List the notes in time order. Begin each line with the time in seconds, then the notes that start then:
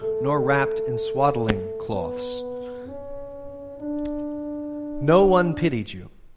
0.00 A3
1.91 B3
2.86 C#4
3.79 D4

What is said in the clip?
nor wrapped in swaddling cloths. No one pitied you